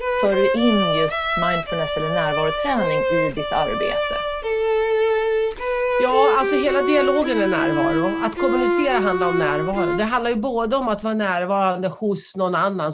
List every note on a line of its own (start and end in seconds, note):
0.00 0.28 B4
0.31 0.57 C5
0.57 1.09 D5
1.09 1.65 E5
1.66 2.76 D5
2.76 3.32 C5
3.36 4.42 D5
4.42 5.54 A4
5.59 6.10 B4
6.10 6.38 A4
6.40 6.66 G4
6.66 7.21 F#4
7.23 8.34 E4
8.36 8.89 F4
8.89 9.72 F#4
9.75 10.03 F4